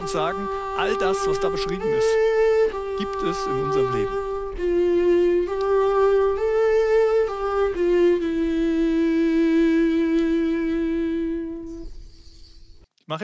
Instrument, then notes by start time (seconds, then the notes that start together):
viola
0.00 G4
1.80 A4
2.71 G4
4.57 F4
5.47 G4
6.37 A4
7.28 G4
7.75 F4
8.20 E4